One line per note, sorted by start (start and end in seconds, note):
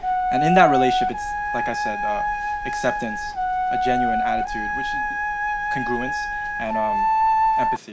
0.00 1.11 F#5
1.12 3.34 G#5
3.34 4.44 F#5
4.44 6.66 G#5
6.68 7.76 A5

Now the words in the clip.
and in that relationship, it's like I said, uh, acceptance, a genuine attitude, which congruence and um, empathy.